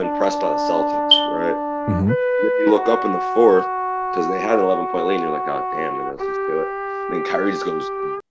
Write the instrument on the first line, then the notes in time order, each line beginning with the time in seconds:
trombone
0.00 D4
2.08 B4
2.74 F#4
6.19 G4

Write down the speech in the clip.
impressed by the Celtics, right? Mhm. Then you look up in the fourth because they had an 11 point lead, and you're like, oh, damn, they're going to just do it. And then Kyrie just goes